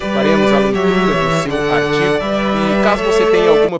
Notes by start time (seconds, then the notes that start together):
0.00 G3 G4 B4 D5
0.74 F#3 C#5 E5
1.12 E3
1.46 D3 A4 D5 F#5
2.20 G3 B4 E5
2.95 A3 A4 C#5
3.32 D5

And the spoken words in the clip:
Faremos a leitura do seu artigo. E caso você tenha alguma